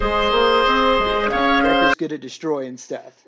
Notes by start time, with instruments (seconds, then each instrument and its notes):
0.00 bassoon G#3, clarinet G#4, oboe C5, flute D#5
0.31 bassoon A#3
0.66 bassoon C4
0.98 bassoon G#3
1.29 bassoon C#4, oboe C#5, flute F5
1.63 oboe C5